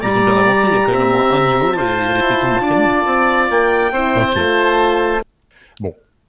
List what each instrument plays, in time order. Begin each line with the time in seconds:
0.00 bassoon G3, horn G4, oboe D5, trumpet A#5
0.89 bassoon C4, oboe E5
1.72 horn F4, bassoon F4, oboe C5, trumpet A5
2.19 bassoon E4
2.60 bassoon D4, oboe D5
3.05 bassoon C4
3.49 bassoon A#3, trumpet G5
3.91 bassoon C4, horn E4, oboe C5
4.33 bassoon A3, horn F4, trumpet A5